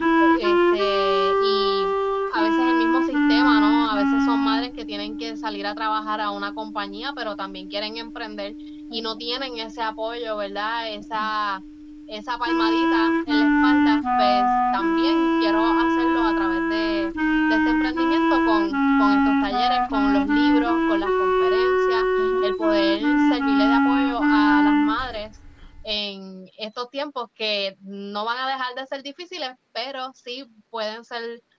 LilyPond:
\new Staff \with { instrumentName = "clarinet" } { \time 4/4 \tempo 4 = 77 e'8 f'8 g'2 e'4 | d'4 cis'4 d'2~ | d'1~ | d'1 |
e'4 d'4 b4 e'4~ | e'2 dis'4 e'4 | cis'4 b8 cis'8 d'8 e'8 fis'4~ | fis'4 e'8 d'8 cis'4 d'4 | }